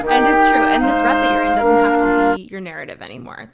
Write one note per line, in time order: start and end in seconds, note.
0.00 0.78 D#3
0.00 1.59 D#4
0.00 0.81 G4
0.00 0.79 G5
0.79 1.59 G#3
0.79 1.57 C5
0.79 2.35 F5
1.57 2.37 A#3
1.57 2.37 D4
1.57 1.96 A#4
1.99 2.37 F4